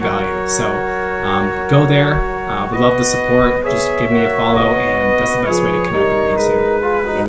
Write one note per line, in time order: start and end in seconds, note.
0.00 2.73 F#3
0.00 3.62 F#4
0.00 2.73 A#4
0.00 2.71 C#5
2.71 4.09 B3
2.71 3.62 B4
2.71 3.62 D#5
3.62 4.09 G#4
3.62 4.98 C#5
3.62 4.55 E5
4.09 4.54 A#3
4.09 5.46 F#4
4.55 5.47 B3
4.55 5.45 D#5
4.98 5.88 B4
5.45 5.91 F3
5.45 5.92 G#4
5.45 6.36 C#5
5.91 6.35 G3
5.91 6.82 D#4
5.91 6.81 A#4
6.35 7.26 G#3
6.35 7.26 B4
6.81 7.04 F4
6.81 7.04 G#4
7.05 7.26 D#4
7.05 7.26 F#4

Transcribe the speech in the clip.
value. So um, go there. Uh, would love the support. Just give me a follow, and that's the best way to connect with me too. and